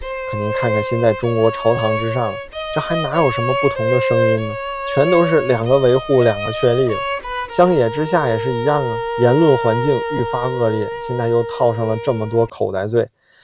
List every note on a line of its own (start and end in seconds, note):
0.01 1.23 C5
1.23 2.48 C#5
2.52 3.12 D#5
3.12 3.75 C#5
3.75 4.37 C5
4.37 5.62 C#5
5.65 6.88 D#5
6.88 7.20 C#5
7.23 7.48 B4
7.48 12.48 A#4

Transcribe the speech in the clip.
可您看看现在中国朝堂之上，这还哪有什么不同的声音呢？全都是两个维护，两个确立了。乡野之下也是一样啊，言论环境愈发恶劣，现在又套上了这么多口袋罪，